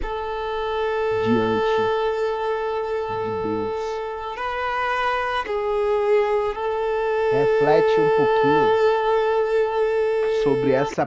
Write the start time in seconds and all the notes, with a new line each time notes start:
0.02 A4
4.36 B4
5.46 G#4
6.55 A4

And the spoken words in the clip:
diante de Deus? Reflete um pouquinho sobre essa